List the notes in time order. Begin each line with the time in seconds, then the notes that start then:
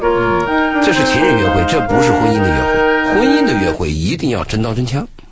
0.00 A#3 F4 A#4 C#5
0.46 D#4 G5
0.73 D4
0.94 C4 C5
1.18 A#3
1.41 G#3 F5
1.86 A#3 D4 A#4
2.33 D#3 D#4 G5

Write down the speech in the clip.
嗯，这是情人约会，这不是婚姻的约会。婚姻的约会一定要真刀真枪。